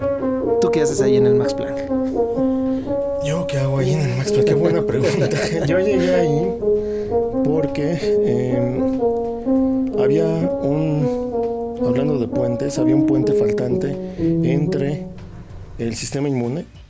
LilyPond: \new Staff \with { instrumentName = "tuba" } { \time 4/4 \tempo 4 = 127 cis'8 c'8 ais4 gis4 cis'4 | c'8 ais8 c'4 cis'2 | fis4 gis2. | cis'8 c'8 ais4 gis4 ais8 c'8 |
cis'4 gis4 cis'8 c'8 ais4 | c'4 gis4 cis'4~ cis'16 b8. | ais4 b4 cis'4 dis'4 | gis4 fis4 e4 fis4 | }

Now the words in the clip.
¿tú qué haces ahí en el Max Planck? ¿Yo qué hago ahí en el Max Planck? Qué buena pregunta. Yo llegué ahí porque em, había un, hablando de puentes, había un puente faltante entre el sistema inmune,